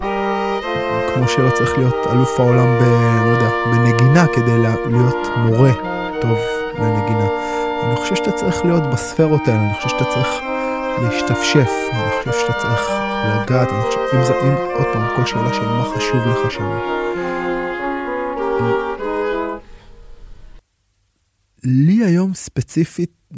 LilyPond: <<
  \new Staff \with { instrumentName = "oboe" } { \time 4/4 \tempo 4 = 98 dis''2 d''4 dis''4 | d''1 | ais'4 dis''8 f''8 fis''4 f''4~ | f''2. g''4~ |
g''2 f''4 g''4 | f''4 g''4 dis''2 | d''4 dis''4 c''4 ais'4 | gis'2 ais'4 b'4 | }
  \new Staff \with { instrumentName = "violin" } { \time 4/4 ais'4 c''4 ais'2~ | ais'1 | f'4 ais'2.~ | ais'1 |
d''4 c''4. ais'4 c''8 | d''2 c''2~ | c''8 ais'4. gis'8 g'8 f'4~ | f'2 g'4 gis'4 | }
  \new Staff \with { instrumentName = "saxophone" } { \time 4/4 g'4 f'2 g'4 | f'1 | d'4 dis'2 d'4~ | d'2. dis'4 |
d'4 dis'4 f'4 g'8 a'8 | ais'2 g'4 f'4~ | f'4 dis'2 cis'4 | c'4 cis'2 dis'8 e'8 | }
  \new Staff \with { instrumentName = "bassoon" } { \time 4/4 g4 a4 ais4 dis4 | ais1~ | ais8 gis8 fis8 f8 dis4 ais4~ | ais2. dis'4 |
b4 c'4 d'4 dis'4 | ais8 gis8 g4 c'8 ais8 a8 f8 | ais8 gis8 g4 gis4 cis8 dis8 | f4 cis8 b8 ais4 gis4 | }
>>